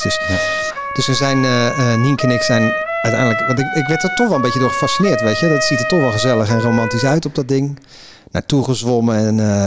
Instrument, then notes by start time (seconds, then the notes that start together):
trumpet
0.00 D#5
0.74 C#5
2.18 D#5
2.85 E5
3.57 F#5
4.32 C#5
5.03 D#5
6.48 B4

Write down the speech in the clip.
Dus, ja. dus we zijn, uh, Nienke en ik zijn uiteindelijk, want ik, ik werd er toch wel een beetje door gefascineerd, weet je. Dat ziet er toch wel gezellig en romantisch uit op dat ding. Naartoe gezwommen en,